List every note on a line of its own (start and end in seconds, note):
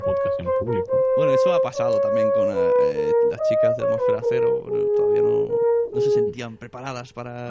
0.00 0.42 C#5
0.44 0.65 C5
0.66 0.87 A#4
0.88 1.71 C5
1.73 2.53 C#5
2.53 2.94 B4
2.94 3.36 A#4
3.37 3.78 D#5
3.78 3.98 C#5
3.98 4.19 B4
4.21 4.63 A#4
4.67 5.49 G#4
5.49 5.90 A#4
5.92 6.34 G#4